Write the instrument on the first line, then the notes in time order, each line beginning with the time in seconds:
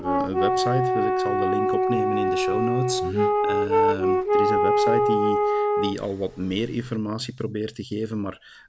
saxophone
0.00 C#4
0.29 F#4
3.12 G#4
3.67 A4
3.96 F#4
4.24 G#4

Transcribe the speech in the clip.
een, website, dus ik zal de link opnemen in de show notes. Mhm. Ehm, er is een website die, die al wat meer informatie probeert te geven, maar